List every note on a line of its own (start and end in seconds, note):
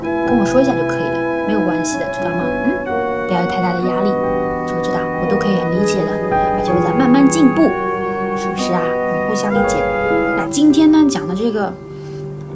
0.00 1.43 E4
0.00 2.86 E4
0.00 1.90 B4
0.00 2.85 G#5
1.43 1.90 D#4
1.90 2.38 C#4
1.90 3.81 C#5
2.40 2.88 B3
2.85 3.81 A#3
2.85 5.71 F#4
2.85 3.81 F#5
3.81 5.24 B3
3.81 7.62 B4
3.81 6.66 D#5
5.24 5.71 A#3
5.72 6.19 G#3
5.72 7.62 G#4
6.19 6.66 F#3
6.66 7.61 E3
6.66 8.57 C#5
7.62 8.57 F#3
7.62 9.53 F#4
7.62 8.57 A#4
8.57 9.50 B3
8.57 10.47 B4
8.57 9.50 D#5
9.50 9.97 A#3
9.50 10.47 G#4
9.50 10.45 F5
10.03 10.47 G#3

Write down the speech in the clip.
跟我说一下就可以了，没有关系的，知道吗？嗯，不要有太大的压力，知不知道？我都可以很理解的，而且我在慢慢进步，是不是啊？我们互相理解。那今天呢讲的这个，